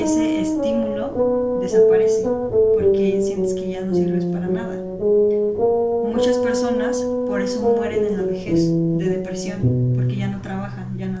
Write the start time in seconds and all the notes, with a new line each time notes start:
0.00 D#4
0.56 C#4
1.14 B3
1.70 A3
2.23 B3
2.51 A3
2.79 G3
3.35 F#3
3.89 F3
4.46 F#3
4.99 G#3
5.58 A#3
6.14 B3
7.62 A#3
7.93 G#3
8.17 F#3
8.48 E3
9.03 F#3
9.61 B2